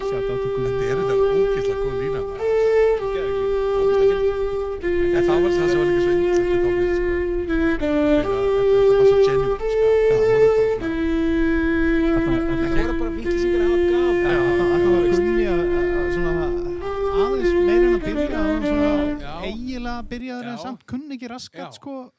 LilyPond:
\new Staff \with { instrumentName = "viola" } { \time 4/4 \tempo 4 = 100 g'1 | a'4 g'2. | f'1~ | f'8 e'8 d'8. g'2~ g'16 |
a'2 e'2~ | e'2 f'2~ | f'1 | g'4 f'4 dis'16 d'16 dis'8 d'4 | }